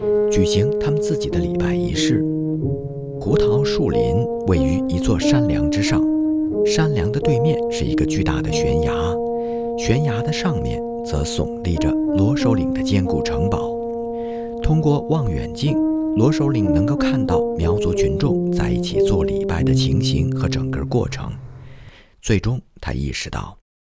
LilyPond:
\new Staff \with { instrumentName = "tuba" } { \time 4/4 \tempo 4 = 92 gis2 f4 dis4 | cis4 gis4 ais4 c'4 | d'4 dis'4 gis4 ais4 | dis4 ais2.~ |
ais2 dis'8 d'8 c'4 | ais1 | dis'4. d'8 c'8 ais8 gis8 g8 | f4 g4 c2 | }